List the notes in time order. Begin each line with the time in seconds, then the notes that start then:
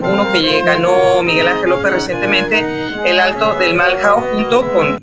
0.00 F3 C4 A4 F5
0.19 G3 A#4
0.40 A3 F4 C5
0.63 F3
0.73 A3
0.81 A#3 A#4 C#5
1.24 C4 D#4 G#4 D#5
1.64 C#4 F5
1.87 D#4 F#5
2.07 D4 F4 A#4 G#5
2.48 D#4 F#5
2.91 G#3 G#4 D#5
3.32 C#4 C#5 E5
3.52 B3
3.76 A#3 F#4 F#5
3.98 E5
4.15 B3 B4 D#5
4.41 A#3
4.59 G#3 B3 E5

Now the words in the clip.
uno que ganó Miguel Ángel López recientemente, el Alto del Maljao, junto con